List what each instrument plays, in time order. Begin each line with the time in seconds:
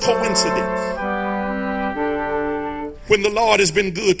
0.00 bassoon F#3, clarinet A3, oboe A4, flute C5
0.95 bassoon G3, oboe G4, flute B4
1.01 clarinet B3
1.47 clarinet C4
1.94 bassoon D3, clarinet D4, flute A4